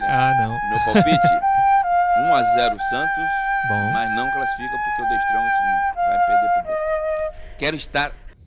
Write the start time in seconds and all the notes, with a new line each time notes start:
0.00 G5
0.48 G#5
0.94 F5
1.40 G5
1.83 F5
2.77 G5
4.58 G#5
5.02 G5
5.95 F5
6.64 D#5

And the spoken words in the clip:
né? Ah, não. Meu palpite. 1 a 0 Santos, Bom. mas não classifica porque o The Strongest vai perder pro Boca. Quero estar